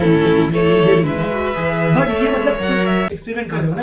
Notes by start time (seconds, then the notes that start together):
0.00 A2 C#4 E4 A4
0.51 A3 E4 A4 C#5
1.02 G#3 B4 E5
1.30 F#4
1.54 E3 G#4
2.06 A3 A4 C#5
2.34 G#3
2.56 F#3 A#4 F#5
2.85 E5